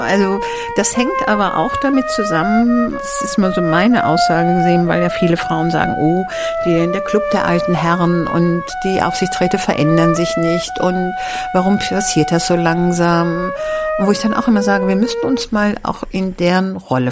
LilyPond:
\new Staff \with { instrumentName = "flute" } { \time 4/4 \tempo 4 = 124 ais'2 c''4 cis''4 | dis''4 f''8 dis''8 cis''4 dis''4 | f''4 fis''4 dis''8 e''8 fis''4~ | fis''4 e''4 d''2 |
cis''2 fis''2 | d''4 e''4 fis''2~ | fis''2. cis''4 | dis''4 cis''4 b'4 ais'4 | }